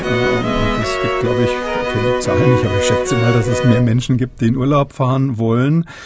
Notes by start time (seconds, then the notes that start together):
0.00 B3 F#4 D#5 F#5
0.41 G#3 B3 E5
0.80 A#3 F#4 C#5
1.22 B3 B4 D#5
1.62 G#4 A#4
1.83 F#4 B4
2.23 B2 D#4 F#4 B4
2.62 B3 F#4 B4 D#5
3.05 A#3 C#5 F#5
3.43 B4 D#5
3.50 B3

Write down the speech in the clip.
Äh, und, und das gibt, glaube ich, kenne die Zahlen nicht, aber ich schätze mal, dass es mehr Menschen gibt, die in Urlaub fahren wollen,